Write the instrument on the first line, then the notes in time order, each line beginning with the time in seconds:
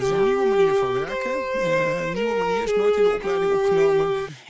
violin
0.00 G4
1.08 C5
2.14 A#4
2.67 G#4
3.22 G4